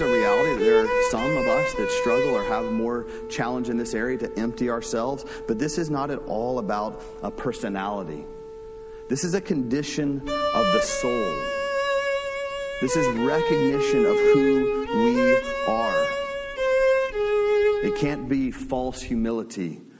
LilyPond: \new Staff \with { instrumentName = "violin" } { \time 4/4 \tempo 4 = 105 b'4 a'8 b'8 c''4 b'4~ | b'4 a'2.~ | a'1~ | a'1~ |
a'2 d''4 cis''4~ | cis''2~ cis''8 b'8 ais'4 | gis'2 ais'8 c''8 cis''4~ | cis''4 c''4 gis'2 | }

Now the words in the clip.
a reality that there are some of us that struggle or have more challenge in this area to empty ourselves, but this is not at all about a personality. This is a condition of the soul. This is recognition of who we are. It can't be false humility